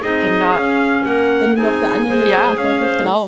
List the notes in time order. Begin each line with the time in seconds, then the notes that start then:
0.00 C4 D#4 G#4 D#5
0.51 C#4 F5
1.04 A#3 A#4 F#5
1.55 C4 D#4 G#4 G#5
2.06 G#3 G#4 C5
2.56 C#4 C#5 F5
2.80 C5